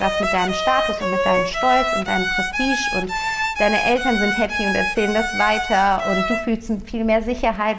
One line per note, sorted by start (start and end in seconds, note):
0.00 0.24 D#5
0.24 0.36 E5
0.38 0.48 F#5
0.48 0.99 D#5
1.00 1.51 C#5
1.53 2.04 E5
2.05 2.52 F#5
2.52 3.03 G#5
3.08 3.55 A5
3.55 3.94 G#5
3.96 4.48 F#5
4.49 4.95 G#5
4.95 5.98 F#5
5.98 6.50 E5